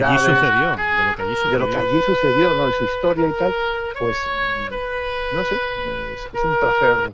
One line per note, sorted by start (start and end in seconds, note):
0.02 0.77 F#4
0.77 1.16 G#4
1.18 1.57 A#4
1.58 3.16 B4
3.16 3.95 A#4
3.95 4.70 C#5
4.70 6.28 B4
6.34 7.08 A#4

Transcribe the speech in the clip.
lo que allí sucedió, de lo que allí sucedió. De lo que allí sucedió, ¿no? De su historia y tal, pues, mm, no sé, es, es un placer